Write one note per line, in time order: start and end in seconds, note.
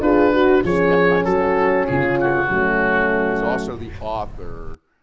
0.00 0.62 D4
0.00 0.32 F4
0.00 0.33 G#4
0.00 0.63 B4
0.32 0.63 F#4
0.32 0.64 F#4
0.63 1.25 F3
0.63 2.49 C#4
0.63 1.25 G#4
0.63 1.24 C#5
1.24 1.87 F#3
1.24 1.87 F#4
1.24 1.86 A4
1.87 2.49 C#3
1.87 2.49 F4
1.87 2.18 G#4
2.20 3.75 F#4
2.49 3.73 F#3
2.49 3.74 A3
2.49 3.74 C#4